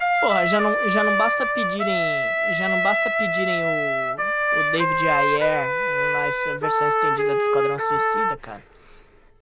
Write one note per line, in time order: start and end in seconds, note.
0.00 0.29 F5
0.29 0.59 E5
0.59 1.79 D5
1.79 4.17 E5
4.17 4.77 D5
4.79 5.39 C5
5.40 6.60 B4
6.61 7.18 A4
7.18 7.78 G#4
7.78 8.38 A4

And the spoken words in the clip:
Porra, já não, já não basta pedirem, já não basta pedirem o, o David Ayer na versão estendida do Esquadrão Suicida, cara.